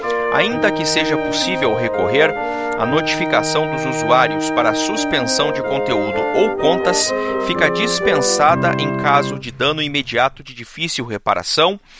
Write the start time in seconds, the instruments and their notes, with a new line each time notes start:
0.00 tuba A#3, trombone F4, horn A#4, trumpet D5
0.48 tuba D#3, trombone D#4, trumpet G5
0.96 tuba D#4
1.18 tuba D4
1.40 tuba C4, horn C5
1.70 tuba A#3
1.92 tuba G#3, trumpet F5
2.34 tuba A#3, trombone D4, horn A#4
2.82 trombone D#4, trumpet G5
2.88 tuba D#3
4.24 tuba D#4
4.94 tuba D4
5.17 tuba C4, horn C5
5.38 tuba A#3
5.63 tuba G#3, trumpet F5
5.89 tuba G3
6.11 tuba A3, trombone D4
6.33 tuba B3, horn G4
6.57 tuba C4, trombone D#4, trumpet D#5
6.80 tuba A#3, trombone D4
7.06 tuba G#3, trombone C4, horn C5
7.27 tuba G3, horn A#4
7.51 tuba F3, horn G#4, trumpet D5
7.99 tuba G3, trombone B3, horn G4
8.25 horn F4
8.45 tuba C3, trombone G3, horn E4, trumpet C5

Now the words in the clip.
Ainda que seja possível recorrer, a notificação dos usuários para suspensão de conteúdo ou contas fica dispensada em caso de dano imediato de difícil reparação,